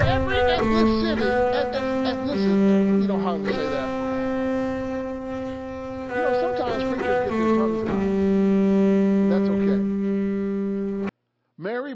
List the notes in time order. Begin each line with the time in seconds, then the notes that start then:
0.00 C4
0.29 B3
0.60 A3
1.19 B3
1.73 C4
2.31 G3
3.51 C4
6.09 B3
6.70 C4
7.00 B3
7.29 A3
7.89 G3